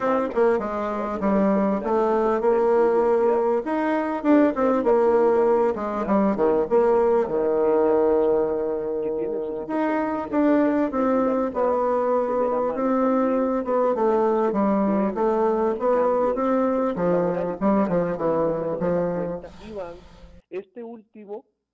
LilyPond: \new Staff \with { instrumentName = "bassoon" } { \time 4/4 \tempo 4 = 99 c'8 ais8 gis4 g4 a4 | ais2 dis'4 d'8 c'8 | ais4. gis8 g8 dis8 ais4 | dis1 |
dis'4 d'4 c'4 b4~ | b4 c'4. b8 a4 | g4 a4 b4 c'4 | f4 g8 f8 e4 f4 | }